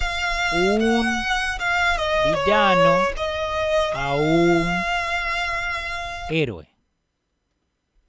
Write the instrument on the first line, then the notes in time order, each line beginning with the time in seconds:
violin
0.00 F5
0.80 F#5
1.59 F5
1.97 D#5
2.34 C#5
3.16 D#5
3.95 F5